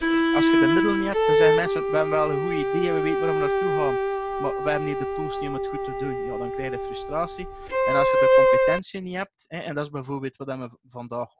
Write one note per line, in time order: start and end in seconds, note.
0.01 1.11 E4
1.13 1.63 A4
1.63 7.69 G4
7.71 8.79 C5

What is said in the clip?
Als je de middelen niet hebt, dan zeggen mensen, we hebben wel een goed idee, we weten waar we naartoe gaan, maar we hebben niet de tools niet om het goed te doen. Ja, dan krijg je frustratie. En als je de competentie niet hebt, hè, en dat is bijvoorbeeld wat we vandaag